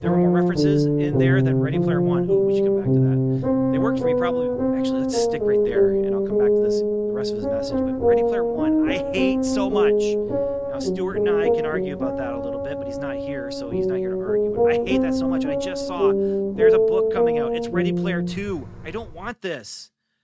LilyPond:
\new Staff \with { instrumentName = "tuba" } { \time 4/4 \tempo 4 = 105 f4 d4 c4 f4 | g4 c4 c'4 b4 | c'4 ais8 gis8 g4 gis4~ | gis4 cis'8 c'8 ais4 dis'8 cis'8 |
c'4 gis4 cis'4 fis8 gis8 | ais8 fis8 cis'2. | fis4 gis8 ais8 c'4 cis'4 | g4 a4 ais4 f4 | }